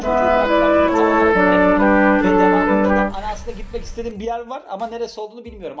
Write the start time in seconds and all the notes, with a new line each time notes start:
0.00 G#3 B3 B4 E5
0.44 E4 D5
0.87 A3 A4 C#5
1.33 F#3 D4 D5
1.76 G3 G4 B4
2.20 F#3 A4
2.65 G3 B4
2.88 G4